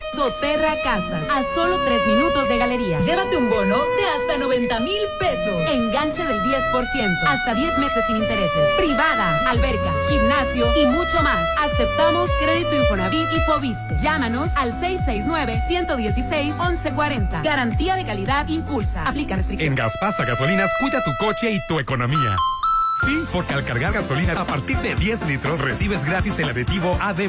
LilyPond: \new Staff \with { instrumentName = "violin" } { \time 4/4 \tempo 4 = 88 dis''2 cis''2 | b'2. dis''4~ | dis''4 e''4 fis''4 e''4 | d''4 e''4 cis''4. d''8 |
e''4 d''4 cis''8 d''8 e''4 | fis''1~ | fis''1~ | fis''4 e''2. | }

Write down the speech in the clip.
Soterra Casas, a solo tres minutos de galería. Llévate un bono de hasta 90 mil pesos. Enganche del 10%, hasta 10 meses sin intereses. Privada, alberca, gimnasio y mucho más. Aceptamos crédito Infonavit y Fobiste. Llámanos al 669-116-1140. Garantía de calidad impulsa. Aplica restricciones. En Gaspasa Gasolinas, cuida tu coche y tu economía. Sí, porque al cargar gasolina a partir de 10 litros recibes gratis el aditivo AD